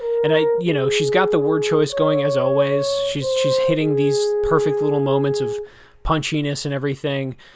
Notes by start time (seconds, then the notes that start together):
0.00 A#4
0.65 G#4
1.89 C#5
3.20 C5
3.78 G#4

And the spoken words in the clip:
And I, you know, she's got the word choice going as always. She's she's hitting these perfect little moments of punchiness and everything,